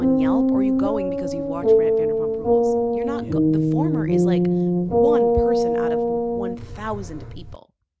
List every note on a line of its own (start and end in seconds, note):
0.00 0.81 C4
0.81 1.63 C#4
1.63 2.44 A3
2.44 3.26 A#3
3.29 4.07 D#3
4.07 4.89 F3
4.90 6.55 A#3